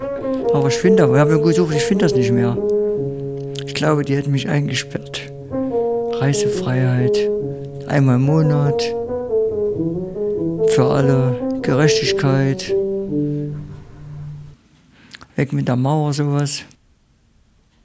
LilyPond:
\new Staff \with { instrumentName = "tuba" } { \time 4/4 \tempo 4 = 142 cis'8 c'8 ais4 a2 | ais8 gis8 g4 gis4 cis4~ | cis1~ | cis4 c'8 ais4. gis8 fis8~ |
fis8 gis4 cis2 cis'8 | b8 ais4 b8 a8 gis8 e8 fis8 | gis8 e8 a4 b4 c'8 b8 | a8 g8 fis4 g4 d4 | }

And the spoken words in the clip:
Aber ich finde, ich habe mir gesucht, ich finde das nicht mehr. Ich glaube, die hätten mich eingesperrt. Reisefreiheit, einmal im Monat, für alle Gerechtigkeit. Weg mit der Mauer, sowas.